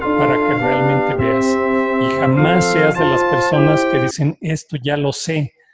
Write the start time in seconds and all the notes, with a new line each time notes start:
0.00 D4 F4 A4 F5
0.59 B3 D4 G4
1.17 C4 E5
2.35 F3 A4 F5
2.94 F4 C5 A5
3.53 E4 G4 G5